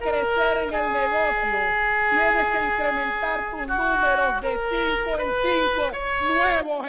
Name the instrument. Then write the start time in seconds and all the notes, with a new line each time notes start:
oboe
0.00 A#4
0.72 G#4
3.67 F#4
4.43 A#4
5.18 B4
5.92 C#5